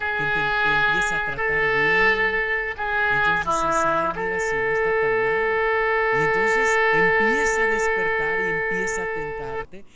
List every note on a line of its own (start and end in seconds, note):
0.00 1.36 G#4
1.36 2.74 A4
2.77 3.45 G#4
3.45 4.14 E4
4.15 9.65 A4